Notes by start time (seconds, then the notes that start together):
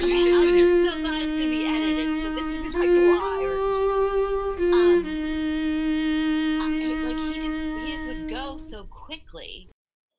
0.00 F4
0.90 D#4
2.74 F4
3.20 G4
4.58 F4
5.03 D#4